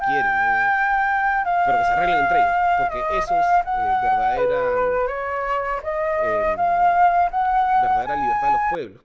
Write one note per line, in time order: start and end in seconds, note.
0.00 1.44 G5
1.44 2.89 F5
2.89 3.26 D#5
3.26 3.63 F5
3.64 4.36 F#5
4.36 5.07 B4
5.07 5.80 C#5
5.83 6.56 D#5
6.57 7.30 F5
7.30 8.03 F#5
8.05 8.75 G#5